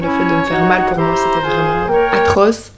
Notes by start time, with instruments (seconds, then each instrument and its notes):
0.00 bassoon C#4, clarinet E4, oboe C#5, flute G#5
0.47 bassoon D#4, clarinet F#4, flute F#5
0.95 bassoon E4, clarinet G4, oboe C5, flute A#5
1.42 bassoon F4, clarinet G#4, flute G#5
1.86 bassoon A#3, clarinet A#4, oboe C#5, flute G5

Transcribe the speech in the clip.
le fait de me faire mal pour moi c'était vraiment atroce.